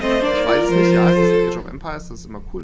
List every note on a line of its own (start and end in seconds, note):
0.00 0.23 A3
0.00 0.21 C4
0.00 0.46 C5
0.00 0.23 D#5
0.21 0.68 A#3
0.21 0.32 D4
0.21 0.69 D5
0.33 0.45 D#4
0.46 1.60 F4
0.46 1.14 A#4
0.68 1.59 F3
0.68 1.61 C5
1.14 1.59 A4